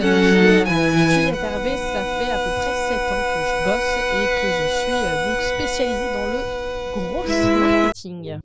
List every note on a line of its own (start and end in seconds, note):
0.00 0.67 F#3
0.00 0.33 C#4
0.00 0.67 A4
0.00 0.65 F#5
0.33 0.66 D#4
0.65 1.34 E3
0.65 1.33 E4
0.65 7.92 B4
0.65 1.31 G#5
1.33 7.26 B3
1.33 7.24 D#4
1.33 7.27 F#5
7.24 7.92 G#3
7.24 7.90 E4
7.24 7.92 E5